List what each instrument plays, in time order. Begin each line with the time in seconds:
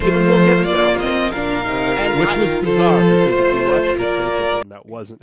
0.00 cello F3, viola A3, violin F4 C5
0.64 cello A#3, viola A#3, violin D5
0.99 viola C4, violin D#5
1.30 cello A#2, viola D4, violin A#4 F5
1.64 cello C3, viola D#4
1.98 cello D3, viola F4
2.30 cello D#3
2.63 cello F3, violin A4 C5
3.28 cello A3, violin C5
3.95 cello A#3, violin A#4 D5